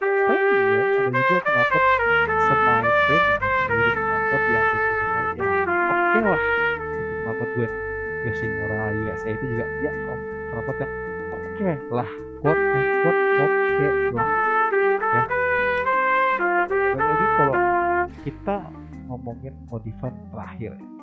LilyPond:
\new Staff \with { instrumentName = "trumpet" } { \time 4/4 \tempo 4 = 106 g'2 c''8 d''8 c''8 ais'8 | a'4 d''4 c''8 ais'8 a'4~ | a'4. g'8 f'4 ais'4 | a'1~ |
a'1~ | a'2 g'2~ | g'4 a'4 g'8 a'8 b'4 | c''4 f'8 g'8 a'4 f'4 | }